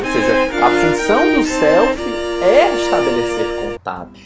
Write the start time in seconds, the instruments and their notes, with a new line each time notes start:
0.00 cello C4, viola D#4, violin C5 G#5
0.47 cello D4, viola F4, violin A#4 F5
0.97 cello D#4, viola D#4, violin G5
1.45 cello C4, violin C5 A5
1.95 cello A#3, viola F4, violin D5 A#5